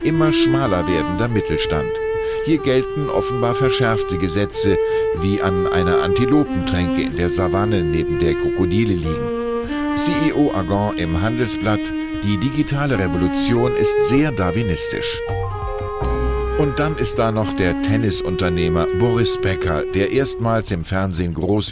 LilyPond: \new Staff \with { instrumentName = "viola" } { \time 4/4 \tempo 4 = 93 e'4 d'4 a'2 | g'2. a'4 | g'2 c'4 f'4~ | f'2 ais4 d'4 |
dis'1 | cis'4 gis'4 ais'2 | gis'2. cis'4 | fis'1 | }